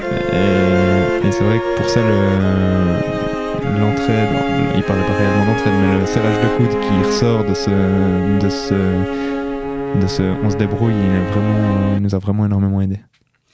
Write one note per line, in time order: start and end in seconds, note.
0.00 1.22 A3
0.00 2.40 F4
0.00 1.20 C5
0.00 1.21 F5
1.20 2.42 A#3
1.20 2.40 A#4
1.20 2.39 C#5
2.39 3.62 C4
2.39 3.59 D#4
2.39 11.99 G#4
2.39 3.59 D#5
3.59 4.79 C#4
3.59 4.82 C#4
3.59 4.79 F5
4.79 5.42 C4
4.79 5.41 D#4
4.79 6.00 G#5
5.42 6.01 A#3
5.42 6.01 C#4
6.01 6.61 C4
6.01 6.59 D#4
6.01 6.62 F#5
6.59 7.21 G#3
6.59 7.20 C4
6.59 11.99 F5
7.21 10.80 C#4
7.21 9.62 C#4
9.63 10.83 C#3
10.81 11.99 C4
10.81 11.99 D#4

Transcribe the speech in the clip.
et, et c'est vrai que pour ça, le, l'entraide, il parlait pas réellement d'entraide, mais le serrage de coude qui ressort de ce, de ce, de ce, on se débrouille, il est vraiment, il nous a vraiment énormément aidé.